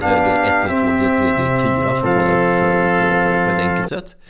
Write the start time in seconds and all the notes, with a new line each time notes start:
0.00 B3 D4 G4 F5
0.68 C4 E5
1.36 C3
2.02 F3 A4 F5